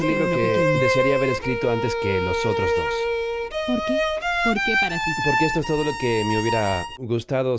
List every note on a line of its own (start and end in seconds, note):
0.00 1.40 C5
1.41 3.50 A#4
3.50 4.20 D#5
4.21 4.55 F5
4.55 4.89 G5
4.89 5.59 A5
5.63 6.97 A#5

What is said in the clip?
el libro que pequeño. desearía haber escrito antes que los otros dos. ¿Por qué? ¿Por qué para ti? Porque esto es todo lo que me hubiera gustado